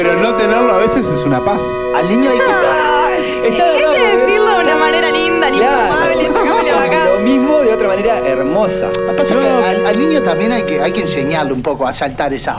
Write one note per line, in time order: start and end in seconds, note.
0.00 0.99 A#3
0.00 11.56 F#4
0.00 0.99 C#5
0.00 0.99 E5
0.99 3.94 B3
0.99 3.93 B4
0.99 3.92 D#5
3.92 5.88 A#3
3.92 5.90 C#5
3.92 5.89 F#5
5.88 7.60 B3
5.88 8.60 B4
5.88 8.61 D#5
7.60 8.58 B2
8.60 11.56 F#3
8.60 11.56 A#4
8.60 11.56 C#5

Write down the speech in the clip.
Pero no tenerlo a veces es una paz. Al niño hay que. Está que ¿ves? decirlo de una manera linda, Claro. infumable, sacámelo de acá. Lo mismo de otra manera hermosa. Pasa No. que al, al niño también hay que, hay que enseñarle un poco a saltar esas